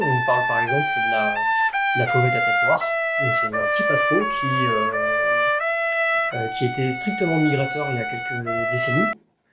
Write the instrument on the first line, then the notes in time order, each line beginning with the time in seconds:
trumpet
0.00 A5
0.67 G5
1.35 A5
1.72 G5
2.06 F5
2.79 E5
3.52 D5
4.20 C#5
4.92 D5
5.60 E5
6.31 F#5
8.45 E5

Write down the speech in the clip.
On parle par exemple de la, de la fauvette à tête noire. Donc c'est un petit passereau qui euh, euh, qui était strictement migrateur il y a quelques décennies,